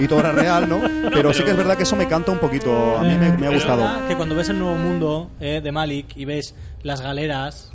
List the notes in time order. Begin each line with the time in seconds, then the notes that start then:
0.00 D#4
1.28 D4
1.71 C4
2.14 A#3
2.57 A3
2.98 F3
3.39 A#3
3.81 C4
4.24 D#4
4.64 C4